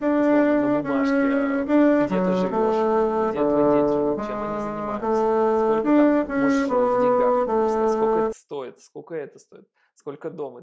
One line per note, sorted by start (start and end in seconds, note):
0.00 0.83 D4
0.83 1.66 C#4
1.67 2.08 D4
2.09 2.50 F#3
2.50 3.33 A3
3.34 4.16 D3
4.16 4.99 G#3
5.00 5.83 A3
5.83 6.24 D4
6.28 6.67 C#4
6.67 7.46 B3
7.46 8.30 A3